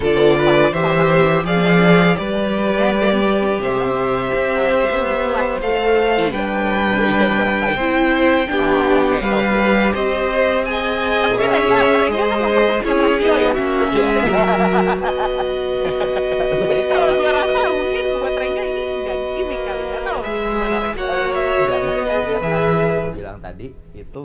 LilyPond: <<
  \new Staff \with { instrumentName = "violin" } { \time 4/4 \tempo 4 = 83 d''4 e''4 f''4 d''4~ | d''4 e''2~ e''8. f''16~ | f''8. g''2.~ g''16~ | g''8. f''4 dis''4 gis''4 e''16~ |
e''8. dis''4 cis''8 dis''8 e''4~ e''16~ | e''8. dis''2.~ dis''16~ | dis''1 | e''4 fis''8 e''8 dis''4 e''4 | }
  \new Staff \with { instrumentName = "violin" } { \time 4/4 a'8 b'8 c''4 d''4 b'4~ | b'4 c''2.~ | c''8. b'2 c''4 g'16~ | g'8. b'4 c''4 dis''4 cis''16~ |
cis''8. c''4 gis'4 fis'8 gis'8 ais'16~ | ais'8. b'2.~ b'16~ | b'1~ | b'4 cis''4. b'4. | }
  \new Staff \with { instrumentName = "viola" } { \time 4/4 f'4 g'4 gis'4 g'4~ | g'2.~ g'8. a'16~ | a'8. d'2 e'4 d'16~ | d'8. g'2 gis'4~ gis'16~ |
gis'4.~ gis'16 e'8 dis'8 cis'4 fis'16~ | fis'1~ | fis'1 | gis'4 fis'4. gis'16 a'16 gis'4 | }
  \new Staff \with { instrumentName = "cello" } { \time 4/4 d4 e4 f4 g4~ | g4 c4 c'8. b4 a16~ | a8. g2 c'4 b16~ | b8. g4 c'2 cis'16~ |
cis'8. gis4 cis'8 b8 ais8 gis8 fis16~ | fis8. b2.~ b16~ | b2. ais4 | gis4 ais4 b4 e4 | }
>>